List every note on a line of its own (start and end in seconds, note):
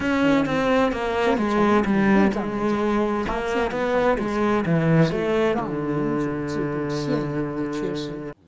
0.00 0.45 C#4
0.45 0.92 C4
0.92 1.37 A#3
1.37 1.84 G#3
1.85 2.31 G3
2.32 3.25 G#3
3.29 3.71 A#3
3.71 4.17 B3
4.18 4.64 G#3
4.65 5.11 E3
5.11 5.57 A3
5.58 8.33 D3